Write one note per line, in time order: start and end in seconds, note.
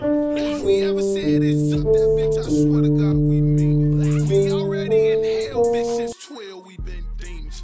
0.01 0.62 D4
0.63 1.22 G3
1.22 1.84 D3
1.84 2.45 A3
2.47 4.28 D3
4.28 4.87 G3
4.87 5.48 A3
5.54 6.13 A#3